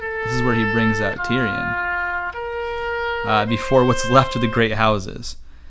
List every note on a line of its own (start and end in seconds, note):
0.00 1.15 A4
1.17 2.32 F4
2.33 3.47 A#4
3.47 4.62 C5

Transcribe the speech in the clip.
This is where he brings out Tyrion. Uh, before what's left of the Great Houses,